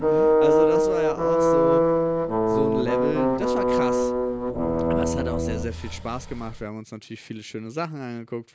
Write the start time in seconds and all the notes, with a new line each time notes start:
0.00 D#3
1.16 E3
2.27 A2
2.84 B2
3.12 C3
3.38 B2
4.53 E2